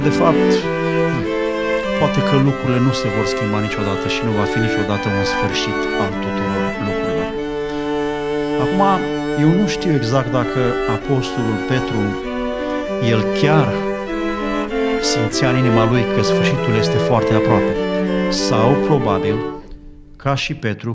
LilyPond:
<<
  \new Staff \with { instrumentName = "violin" } { \time 4/4 \tempo 4 = 98 g'8 a'8 b'4 c''4 d''4 | e''2. fis''4 | g''4 fis''4 e''2 | fis''1~ |
fis''4 e''4 fis''2 | d''2. e''4 | f''4 e''4 d''4 e''8 d''8 | c''4 d''8 c''8 b'4 a'4 | }
  \new Staff \with { instrumentName = "violin" } { \time 4/4 d'4 g'4 a'8 c''4 b'8 | c''2 a'2 | b'4 fis'4 b'4 a'4~ | a'1~ |
a'4 g'4 fis'2~ | fis'4 b'2. | a'4 g'8 a'8 b'2 | a'2 g'4. fis'8 | }
  \new Staff \with { instrumentName = "viola" } { \time 4/4 b4 e'2 g'4~ | g'2. fis'8 e'8 | d'2. cis'4 | d'1~ |
d'2 cis'2 | b8 d'8 g'2 e'8 d'8 | c'8 d'8 e'8 f'8 g'4 gis'4 | e'4 d'2. | }
  \new Staff \with { instrumentName = "cello" } { \time 4/4 g8 fis8 e4 a4 g4 | c'2 cis'4 d'4 | b4 a4 g4 a4 | d1 |
d'2 ais2 | b4 g2 gis4 | a8 b8 c'4 g8 f8 e4 | a8 g8 fis4 g4 d4 | }
>>